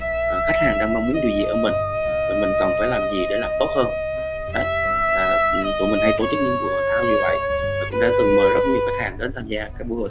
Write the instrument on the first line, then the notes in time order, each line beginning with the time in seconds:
violin
0.00 E5
1.13 D#5
4.52 E5
5.63 D#5
6.20 C#5
7.91 B4